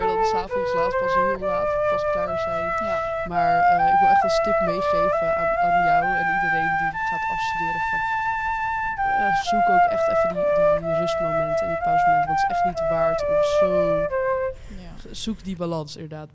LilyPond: \new Staff \with { instrumentName = "flute" } { \time 4/4 \tempo 4 = 132 a'4 b'4 c''4 d''4~ | d''4 e''2~ e''16 f''8.~ | f''16 g''4 e''4 d''4 e''8.~ | e''16 f''4 g''2 a''8.~ |
a''2.~ a''8. g''16~ | g''8. f''4 e''4 d''4 e''16~ | e''2 f''4 g''8 f''8 | e''4 d''2 c''4 | }